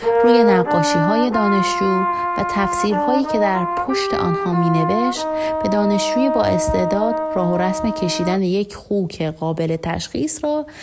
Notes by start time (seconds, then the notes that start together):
0.02 A#3
0.65 D4
1.33 F4
2.90 D4
3.22 D#4
3.53 F4
3.88 G4
4.51 F4
5.16 D#4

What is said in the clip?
روی نقاشی های دانشجو و تفسیرهایی که در پشت آنها می نوشت به دانشجوی با استعداد راه و رسم کشیدن یک خوک قابل تشخیص را